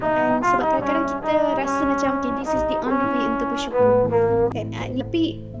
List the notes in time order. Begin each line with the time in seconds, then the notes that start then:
0.01 D#4
0.42 F4
0.61 D#4
0.81 C#4
1.22 D#4
1.62 C#4
2.45 D#4
2.88 C#4
3.71 B3
4.09 A#3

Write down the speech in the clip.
And sebab kadang-kadang kita rasa macam okay this is the only way untuk bersyukur. Kan uh, tapi